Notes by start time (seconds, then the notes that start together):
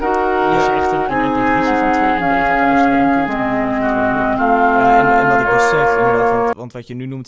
0.00 D#4 F#4 A#4 F#5
1.08 C4 D#4 G#4 G#5
1.64 F#5
2.19 C#4 F5
3.25 G#3 C4 D#5
3.81 F#4
4.36 A3 F4 F5
5.45 A#3 C#5